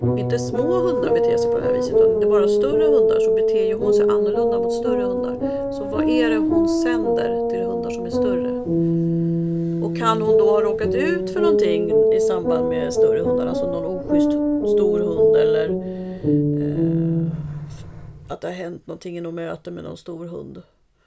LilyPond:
\new Staff \with { instrumentName = "tuba" } { \time 4/4 \tempo 4 = 111 b,4 b4 ais4 b8 a8 | gis4 a2 gis4 | ais4 b4 cis'4 dis'4 | e'4 ais2 b4 |
e2. a4 | fis4 gis4 a4 b4 | a8 b8 cis'4 d'4 gis4 | a4 fis4 d4 e4 | }